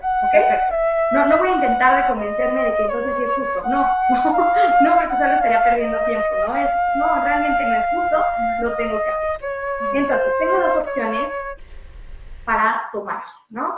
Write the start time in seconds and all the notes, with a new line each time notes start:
0.00 F#5
0.70 E5
1.43 F#5
2.16 D#5
2.88 C#5
3.61 F#5
4.32 F5
5.07 F#5
5.40 F5
5.77 D#5
6.51 F5
8.65 D#5
9.41 C#5
10.10 C5
10.85 C#5